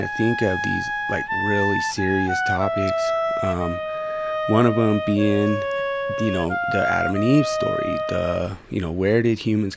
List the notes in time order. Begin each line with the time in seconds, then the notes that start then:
0.00 G#5
1.27 A5
1.96 G#5
2.27 F#5
2.58 E5
3.57 D#5
5.16 C#5
6.48 F5
7.12 D#5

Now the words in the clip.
of think of these like really serious topics. Um, one of them being, you know, the Adam and Eve story. The, you know, where did humans